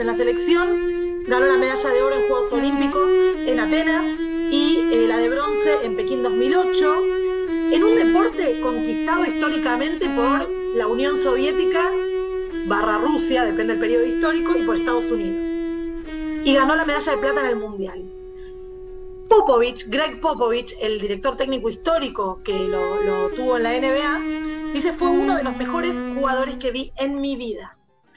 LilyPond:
\new Staff \with { instrumentName = "viola" } { \time 4/4 \tempo 4 = 72 f'4. fis'8 gis'4 cis'8 fis'8 | dis'4 e'4. gis'8 fis'4~ | fis'4 e'4 dis'2 | cis'8 fis'2~ fis'8 e'4~ |
e'2.~ e'16 dis'8.~ | dis'16 gis'4 fis'2~ fis'8.~ | fis'2. gis'4 | dis'2 cis'8 b4. | }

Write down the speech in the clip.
En la selección ganó la medalla de oro en Juegos Olímpicos en Atenas y eh, la de bronce en Pekín 2008. En un deporte conquistado históricamente por la Unión Soviética barra Rusia, depende del periodo histórico, y por Estados Unidos. Y ganó la medalla de plata en el Mundial. Popovich, Greg Popovich, el director técnico histórico que lo, lo tuvo en la NBA, dice fue uno de los mejores jugadores que vi en mi vida.